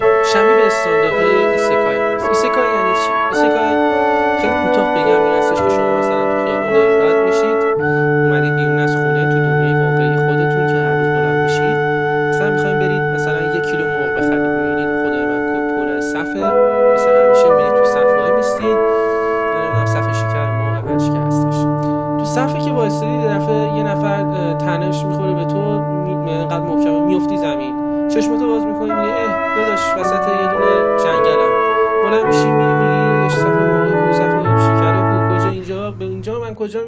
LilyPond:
<<
  \new Staff \with { instrumentName = "trumpet" } { \time 4/4 \tempo 4 = 54 e''2 cis''4 fis''4~ | fis''4 e''2 fis''4~ | fis''1~ | fis''2~ fis''8. e''4 d''16~ |
d''8. cis''2 fis''4~ fis''16~ | fis''1~ | fis''2 e''4 d''4 | cis''4 b'2 a'4 | }
  \new Staff \with { instrumentName = "horn" } { \time 4/4 cis''4 b'4 a'2 | b'2 a'2~ | a'1~ | a'2~ a'8. b'4~ b'16~ |
b'8. a'2.~ a'16~ | a'1~ | a'2.~ a'8 b'8~ | b'8 a'4. gis'4 e'4 | }
  \new Staff \with { instrumentName = "trombone" } { \time 4/4 a'4 e'2 d'4~ | d'2 cis'4 d'4~ | d'1~ | d'2~ d'8. b4~ b16~ |
b8. e'2 d'4~ d'16~ | d'1~ | d'2 e'4 fis'8 e'8~ | e'4 fis'4 e'8 d'8 cis'4 | }
  \new Staff \with { instrumentName = "tuba" } { \time 4/4 a4 gis4 a4 d'8 cis'8 | b8 a8 g4 a4 d4~ | d1~ | d8. d'2 gis4~ gis16~ |
gis8. a4 a,4 d4~ d16~ | d1 | d'2 cis'4 fis8 gis8 | a4 d4 e4 a,4 | }
>>